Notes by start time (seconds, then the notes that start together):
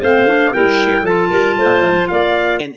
0.00 A3 C4 C5 F5
0.26 D4
0.53 G3 E4 A#4 G5
1.02 F3 F4 A4 A5
1.29 G3 A#4
1.57 A3 C5
1.80 F3
2.07 A#3 D5 F5